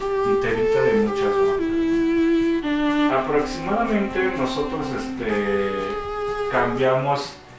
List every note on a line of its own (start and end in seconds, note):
0.00 0.50 G4
0.54 1.06 A4
1.06 1.58 G4
1.58 2.62 E4
2.62 3.14 D4
3.14 5.24 C4
5.28 6.84 G#4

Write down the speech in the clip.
y te evita de muchas broncas, ¿no? Aproximadamente nosotros este, cambiamos,